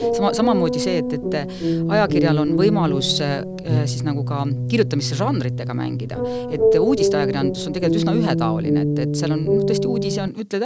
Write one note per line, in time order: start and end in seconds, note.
0.00 0.40 A#3
0.40 1.22 B3
1.23 1.60 F#3
1.60 2.01 E3
2.09 2.46 D3
2.46 2.86 E3
2.86 3.68 F#3
3.68 6.15 B2
6.15 6.56 B3
6.58 6.96 A3
6.96 7.37 G3
7.40 7.81 F#3
7.82 8.62 E3
8.62 9.44 D3
9.44 10.27 G3